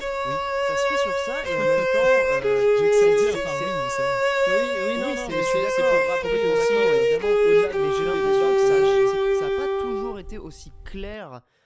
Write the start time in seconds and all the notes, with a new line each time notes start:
0.00 C#5
1.44 C5
2.42 G#4
3.33 C#5
5.30 C5
6.23 A#4
7.21 G#4
7.72 G4